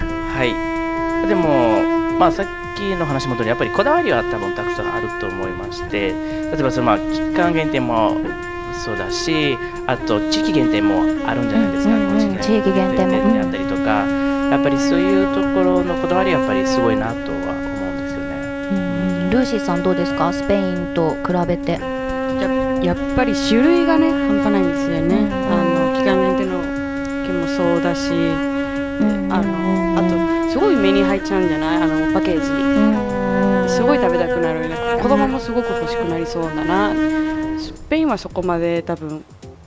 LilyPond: \new Staff \with { instrumentName = "cello" } { \time 4/4 \tempo 4 = 51 e'2 f'2~ | f'4 dis'2 f'4~ | f'8 dis'4 cis'4 c'4 cis'8~ | cis'4. c'4 cis'4.~ |
cis'2~ cis'8 c'4 cis'8~ | cis'4. c'4 cis'4.~ | cis'4 e'4 cis'8 dis'4 cis'8 | b4. ais16 gis16 ais4 dis'4 | }